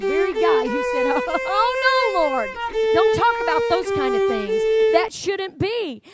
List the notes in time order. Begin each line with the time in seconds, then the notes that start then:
0.01 G4
0.34 A4
0.65 B4
1.28 C5
2.54 A#4
2.73 A4
3.18 A#4
3.84 G4
4.47 A4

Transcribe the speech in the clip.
very guy who said, Oh, no, Lord, Don't talk about those kind of things. That shouldn't be.